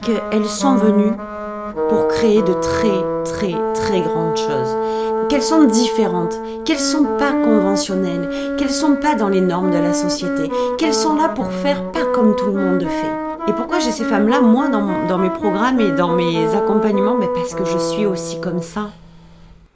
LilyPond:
\new Staff \with { instrumentName = "bassoon" } { \time 4/4 \tempo 4 = 103 gis4 g4 gis4 dis4 | e2 a2~ | a2.~ a8 cis'8 | a8 d'4 cis'2~ cis'8~ |
cis'8 d'4 cis'8 b8 a8 gis8 fis8~ | fis8 b4 cis'8 dis'4 e'8 dis'8 | cis'8 b8 cis'8 dis'8 e'8 dis'8 cis'8 b8 | a4 b4 e2 | }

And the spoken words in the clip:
qu'elles sont venues pour créer de très très très grandes choses, qu'elles sont différentes, qu'elles sont pas conventionnelles, qu'elles sont pas dans les normes de la société, qu'elles sont là pour faire pas comme tout le monde fait. Et pourquoi j'ai ces femmes-là, moi, dans, mes programmes et dans mes accompagnements? Ben Parce que je suis aussi comme ça.